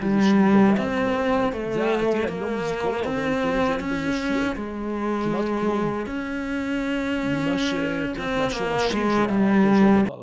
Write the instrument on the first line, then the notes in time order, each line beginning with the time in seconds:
cello
0.00 G3
0.77 C4
1.52 A3
2.28 A#3
3.04 C4
3.79 C#4
4.55 G#3
6.06 C#4
8.18 C4
8.51 A#3
8.92 G#3
9.29 G3